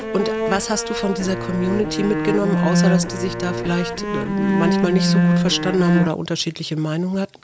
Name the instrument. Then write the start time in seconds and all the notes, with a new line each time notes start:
cello
0.00 A3
0.59 A#3
1.23 A#2
1.83 D#3
2.42 F3
3.05 A#2
3.66 A#3
3.98 G#3
4.26 G3
4.86 F3
5.48 D#3
5.78 F3